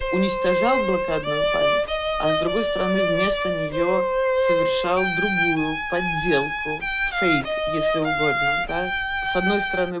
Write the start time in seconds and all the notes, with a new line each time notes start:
0.00 C5
1.23 D5
1.87 D#5
2.46 D5
3.71 C5
4.95 G5
5.56 G#5
6.80 G5
7.11 F5
7.44 D#5
8.04 F5
8.68 G5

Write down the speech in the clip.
уничтожал блокадную память, а с другой стороны, вместо нее совершал другую подделку, фейк, если угодно. Да? С одной стороны,